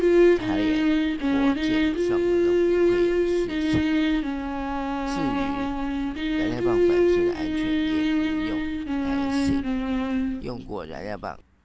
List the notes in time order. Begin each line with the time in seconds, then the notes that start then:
0.00 F4
0.40 D#4
1.20 C#4
1.56 D#4
1.95 F4
3.48 D#4
4.22 C#4
6.15 D#4
6.59 F4
7.33 D#4
8.86 C#4
9.63 C4